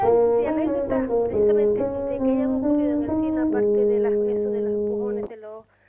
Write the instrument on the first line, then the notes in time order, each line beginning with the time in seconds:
tuba
0.02 A#3
0.45 D#4
0.66 C#4
0.88 C4
1.09 A#3
1.32 G#3
1.77 C#4
2.19 C4
2.62 D4
3.07 D#4
3.50 G#3